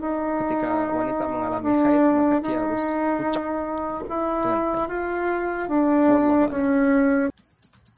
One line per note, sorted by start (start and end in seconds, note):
0.00 1.62 D#4
1.62 2.41 D4
2.41 4.03 D#4
4.09 4.88 E4
4.88 5.68 F4
5.68 6.49 D4
6.50 7.30 C#4